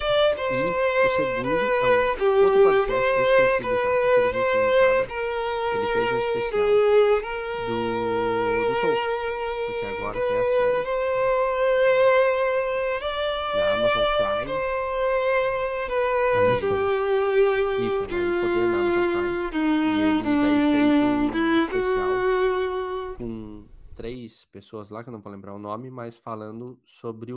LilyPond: \new Staff \with { instrumentName = "violin" } { \time 4/4 \tempo 4 = 83 d''8 c''4. b'4 g'4 | c''4 b'4 c''4 ais'4~ | ais'4 gis'4 ais'2~ | ais'2 b'4 c''4~ |
c''2 d''2 | c''2 b'4 g'4~ | g'4 f'2 dis'4 | d'4. e'8 fis'2 | }